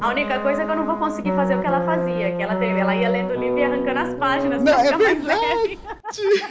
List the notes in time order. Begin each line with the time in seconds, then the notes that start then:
0.00 G#3
1.23 F#3
1.64 F3
2.48 F#3
3.33 B2
4.16 C#3